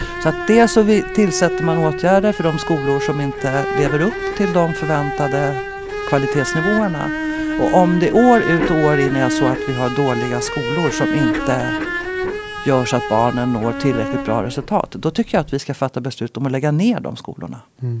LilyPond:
\new Staff \with { instrumentName = "cello" } { \time 4/4 \tempo 4 = 132 f'2 fis'2~ | fis'4 gis'2~ gis'8 g'8~ | g'8 f'8 g'8 gis'8 g'2~ | g'4 gis'4 f'4 dis'4~ |
dis'2 f'4 fis'4 | dis'4 gis'2 ais'4 | dis'4 cis'8 dis'8 f'8 fis'8 gis'4~ | gis'2 cis'2 | }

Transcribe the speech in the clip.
Så att dels så tillsätter man åtgärder för de skolor som inte lever upp till de förväntade kvalitetsnivåerna. Och om det år ut och år in är så att vi har dåliga skolor som inte gör så att barnen når tillräckligt bra resultat. Då tycker jag att vi ska fatta beslut om att lägga ner de skolorna.